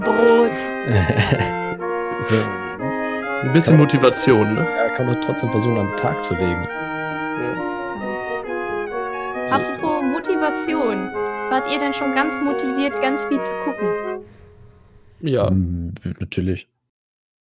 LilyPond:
<<
  \new Staff \with { instrumentName = "trumpet" } { \time 4/4 \tempo 4 = 135 dis''2. f''4 | cis''2~ cis''16 dis''4 f''8 fis''16~ | fis''16 gis''4 g''4 f''4 g''8.~ | g''4~ g''16 f''4.~ f''16 g''4~ |
g''8 gis''8 ais''2 gis''4 | fis''8 gis''2~ gis''8 fis''4~ | fis''2 f''2 | fis''4 f''4 dis''2 | }
  \new Staff \with { instrumentName = "trumpet" } { \time 4/4 ais'4 c''2. | ais'2~ ais'16 gis'4.~ gis'16~ | gis'16 ais'2.~ ais'8.~ | ais'16 c''2 ais'4.~ ais'16~ |
ais'2 dis''4 gis'4 | cis''4 dis''4 cis''8 b'8 ais'4 | gis'4 c''4 cis''2~ | cis''2. c''4 | }
  \new Staff \with { instrumentName = "saxophone" } { \time 4/4 g'2 gis'4 a'4 | f'4~ f'16 fis'4 dis'4 cis'8 dis'16~ | dis'16 f'4 dis'4 d'4 dis'8.~ | dis'2~ dis'16 d'8. dis'4~ |
dis'4 f'4 fis'4 f'4 | fis'2 f'4 fis'4 | dis'4 gis'2. | fis'4 gis'4 ais'4 gis'8 fis'8 | }
  \new Staff \with { instrumentName = "tuba" } { \time 4/4 dis'4 c'4 gis4 f4 | ais2~ ais16 c'4 cis'8.~ | cis'16 d'4 dis'4 ais4 dis'8 d'16~ | d'16 c'8 ais8 gis4 ais4 dis8. |
dis'4 d'8 cis'8 b8 ais8 b8 gis8 | ais4 b4 cis'4 dis'4 | c'4 gis4 cis'4 c'4 | ais4 gis4 fis4 gis4 | }
>>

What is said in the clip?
Brot. so, Ein bisschen Motivation, ne? ja, kann man doch trotzdem versuchen, an den Tag zu legen. Ja, Ja. So Apropos. Motivation. Wart ihr denn schon ganz motiviert, ganz viel zu gucken? Ja, Mm, natürlich.